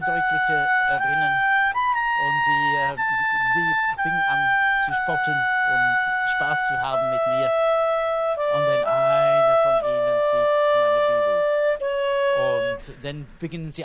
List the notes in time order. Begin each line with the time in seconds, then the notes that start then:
0.00 F#5
0.98 G5
1.73 B5
1.93 A#5
2.96 A5
3.97 G5
4.89 F#5
6.90 E5
8.36 D5
8.84 E5
9.81 D5
11.80 C#5